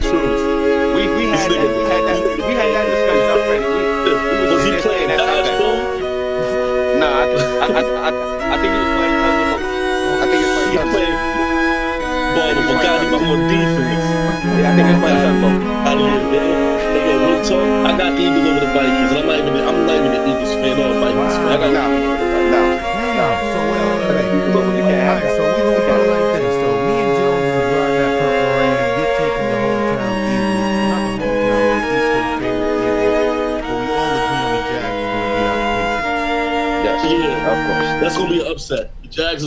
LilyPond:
<<
  \new Staff \with { instrumentName = "violin" } { \time 4/4 \tempo 4 = 50 cis''2 dis''4 e''4 | fis''4 dis''2 e''4 | fis''4 gis''4 fis''4 gis''4~ | gis''4 dis''2 f''4 |
dis''2 f''2 | dis''2 f''2~ | f''4 ais''4 gis''4 dis''4 | fis''4 f''2 g''4 | }
  \new Staff \with { instrumentName = "violin" } { \time 4/4 gis'4 cis''4 c''4 cis''4~ | cis''4 b'2 ais'4 | b'1 | gis'1 |
g'4 gis'2 cis''4~ | cis''4 c''4 cis''2~ | cis''2 b'8 ais'8 gis'4 | ais'4 b'4 ais'2 | }
  \new Staff \with { instrumentName = "viola" } { \time 4/4 e'2 gis'2 | fis'2. e'4 | fis'4 e'4 dis'4 e'8 dis'8 | cis'4 b8 cis'8 dis'8 c'8 cis'8 c'8 |
ais4 c'4 cis'8 f'8 ais'4~ | ais'4 gis'2. | ais'4 dis'2.~ | dis'2 d'4 ais4 | }
  \new Staff \with { instrumentName = "cello" } { \time 4/4 cis'4 a4 gis4 cis'4 | ais4 b2 cis'4 | dis'4 e'4 b4 e4 | f8 fis8 gis8 ais8 c'8 gis8 cis'4~ |
cis'4 gis4 cis'8 c'8 ais8 gis8 | fis4 gis4 cis4 cis'8 c'8 | ais8 gis8 g4 gis8 ais8 b4 | ais4 gis4 ais4 dis4 | }
>>